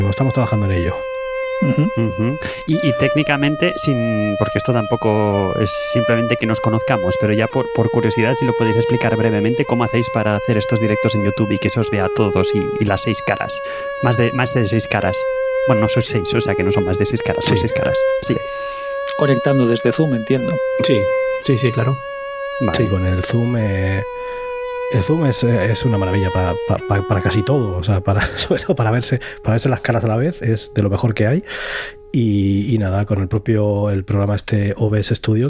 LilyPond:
\new Staff \with { instrumentName = "violin" } { \time 4/4 \tempo 4 = 56 c''2~ c''8 d''8 dis''4~ | dis''4 d''4 c''4 ais'4~ | ais'4 c''2 gis'4 | cis''2 c''4 gis'4 |
ais'8 c''8 cis''2 c''4 | cis''2 b'2 | ais'4 fis'4 gis'2~ | gis'1 | }